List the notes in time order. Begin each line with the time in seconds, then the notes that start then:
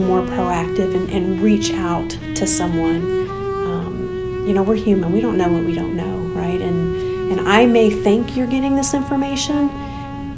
0.01 B3
0.54 F#4
1.10 E4
2.21 D#4
2.71 E4
2.99 F#4
3.26 G4
3.82 F#4
4.91 E4
6.00 F#4
8.17 C#4